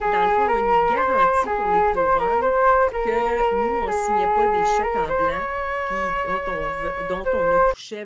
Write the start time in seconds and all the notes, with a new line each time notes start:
0.00 G#4
0.48 A#4
0.96 C5
1.45 G#4
1.95 C5
2.19 A#4
2.41 C5
2.92 A#4
3.87 G#4
4.82 A#4
5.09 C5
5.30 C#5
7.25 C5